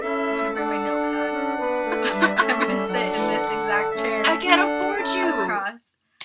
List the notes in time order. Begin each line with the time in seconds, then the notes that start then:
0.00 C#4 E4 A4 E5
0.55 D4 F#5
1.32 C#4
1.57 B3 B4
1.84 A3
2.09 G3 E5
2.37 A3 C#4 A4
2.66 G3
2.88 F#3 D4 F#5
3.16 E3
3.43 D3
3.91 A3 C#4 E5
4.43 D4 F#5
4.97 C#4 E4 A5